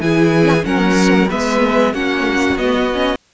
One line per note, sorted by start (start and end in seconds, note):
0.00 0.64 E3
0.00 0.62 E4
0.00 0.66 G#4
0.00 0.64 G#5
0.62 1.29 F#3
0.62 1.26 C#4
0.62 1.30 A#4
0.62 1.29 F#5
1.30 1.93 G#3
1.30 1.93 B3
1.30 1.93 B4
1.30 1.93 E5
1.93 2.55 A#3
1.93 2.57 C#4
1.93 3.16 F#4
1.93 2.57 F#5
2.55 3.16 B3
2.55 2.91 B3
2.55 3.16 D#5
2.93 3.16 C#4